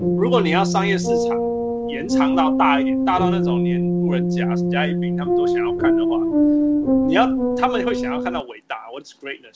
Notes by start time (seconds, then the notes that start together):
0.00 F3
1.04 A#3
2.09 C4
3.18 F3
5.25 F4
5.80 E4
6.30 D4
6.85 C4
7.37 B3